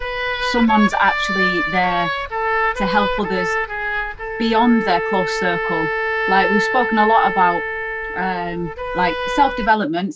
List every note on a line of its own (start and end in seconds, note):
0.00 0.67 B4
0.67 0.90 C#5
0.90 1.81 D5
1.81 2.28 C#5
2.30 2.75 A4
2.75 3.21 B4
3.23 3.68 A4
3.68 4.14 G#4
4.19 8.76 A4
8.76 9.69 B4